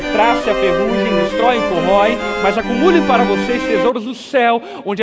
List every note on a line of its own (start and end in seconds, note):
0.00 0.43 B3
0.00 0.43 D4
0.00 0.45 D5
0.00 0.21 G5
0.21 0.40 F5
0.40 0.87 C4
0.40 1.09 G4
0.40 0.89 C5
0.40 0.83 D#5
0.88 1.30 G3
0.88 1.29 B4
0.88 1.31 D5
1.09 1.29 F4
1.29 2.60 G#3
1.29 1.50 D#4
1.29 2.59 C5
1.29 1.51 C5
1.51 1.71 D4
1.51 1.72 D5
1.71 1.93 C4
1.71 2.18 D#5
1.94 2.16 D#4
2.17 2.61 G#4
2.17 2.58 F5
2.58 3.46 G3
2.58 3.48 D4
2.58 3.50 B4
2.58 3.89 G5
3.46 3.89 C4
3.46 3.90 D#4
3.46 3.90 C5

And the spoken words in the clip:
traça e a ferrugem destroem e corroem, mas acumulem para vocês tesouros no céu, onde